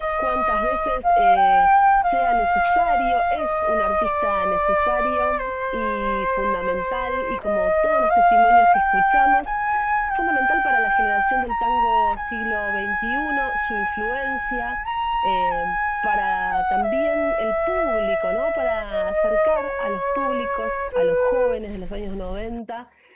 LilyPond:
\new Staff \with { instrumentName = "flute" } { \time 4/4 \tempo 4 = 89 dis''4. f''8 g''4 f''4~ | f''4 dis''4 d''2 | c''2. dis''4 | f''4 g''4 gis''4 g''4~ |
g''4 ais''4 gis''2~ | gis''2 ais''4 gis''4~ | gis''8 fis''8 e''2. | dis''4 cis''2 b'4 | }